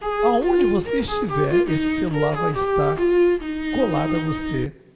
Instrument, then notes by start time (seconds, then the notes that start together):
viola
0.01 G#4
0.41 F4
0.85 A#4
1.07 G#4
1.29 G4
1.50 F4
1.66 D#4
2.14 A#4
2.34 G#4
2.54 G4
2.97 F4
3.40 D#4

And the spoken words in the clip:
aonde você estiver, esse celular vai estar colado a você.